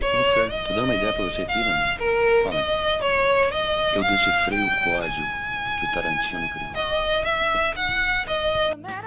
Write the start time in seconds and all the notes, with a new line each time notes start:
0.01 C#5
0.49 D#5
1.47 F5
1.98 A#4
2.51 D#5
3.01 C#5
3.51 D#5
4.01 F5
4.50 G5
5.01 G#5
6.74 D#5
7.24 E5
7.76 F#5
8.27 D#5